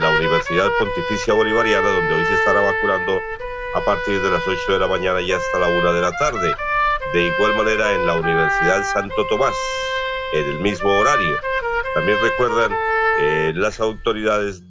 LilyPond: \new Staff \with { instrumentName = "oboe" } { \time 4/4 \tempo 4 = 142 ais'8 b'8 cis''8 ais'8 b'4 a'4~ | a'1 | b'1~ | b'8 c''2 f''8 e''8 d''8~ |
d''8 c''2 b'4 g'8~ | g'4. c''2~ c''8~ | c''4. d''4. c''8 ais'8 | c''4. ais'8 a'2 | }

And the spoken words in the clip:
la Universidad Pontificia Bolivariana, donde hoy se estará vacunando a partir de las 8 de la mañana y hasta la 1 de la tarde. De igual manera en la Universidad Santo Tomás, en el mismo horario. También recuerdan eh, las autoridades